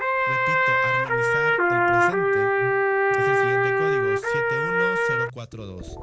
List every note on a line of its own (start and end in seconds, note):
0.00 1.05 C5
1.09 1.58 A#4
1.58 2.11 F4
2.12 4.22 G4
4.23 5.28 A#4